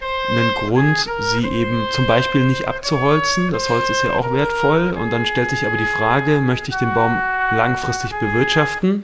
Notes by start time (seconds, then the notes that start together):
0.00 C5
0.74 G#4
1.06 A#4
1.42 C5
2.82 C#5
3.52 C5
4.22 A#4
4.94 G#4
6.69 F#4
8.10 G#4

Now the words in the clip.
einen Grund, sie eben zum Beispiel nicht abzuholzen. Das Holz ist ja auch wertvoll. Und dann stellt sich aber die Frage, möchte ich den Baum langfristig bewirtschaften,